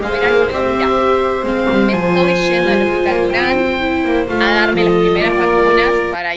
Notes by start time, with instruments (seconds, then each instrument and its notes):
0.00 double bass G#3, viola G#4, violin C5, oboe F5
0.26 double bass A#3
0.50 double bass C4, viola G4, oboe E5
1.43 double bass G#3, viola C4, oboe F5
1.70 double bass G3
1.92 double bass F3, viola F4, oboe G#5
2.62 double bass G3
2.85 double bass G#3
3.07 double bass A#3
3.29 double bass C4, oboe G5
3.80 viola E4
4.04 double bass A#3
4.28 double bass A3, viola F4, oboe F5
4.73 double bass F3, violin A4, oboe D#5
5.20 double bass A#3, violin A#4, oboe D5